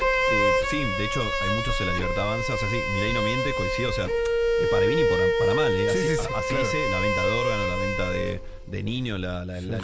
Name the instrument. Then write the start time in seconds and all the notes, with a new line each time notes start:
viola
0.00 C5
0.63 C#5
2.01 C5
4.07 A#4
6.28 C5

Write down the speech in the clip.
Eh, sí, de hecho, hay muchos en la Libertad Avanza. O sea, sí, Milei no miente, coincido. O sea, eh, para bien y para, para mal. Eh. Así, Sí, sí, sí, a- así claro. dice la venta de órganos, la venta de, de niños, la, la, la Sí, libre